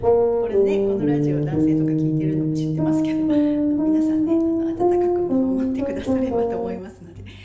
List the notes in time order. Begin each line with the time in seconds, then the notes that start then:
0.02 A#3
0.52 G3
0.99 D3
1.52 D#3
2.78 D#4
3.28 D4
3.78 D#4
4.26 E4
4.79 F4
5.29 C4
5.78 C#4
6.06 C4
6.30 A#3